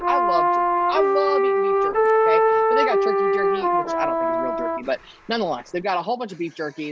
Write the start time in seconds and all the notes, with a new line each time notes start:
0.00 F4
0.94 G4
1.94 A4
2.90 G4
3.61 F4
3.85 E4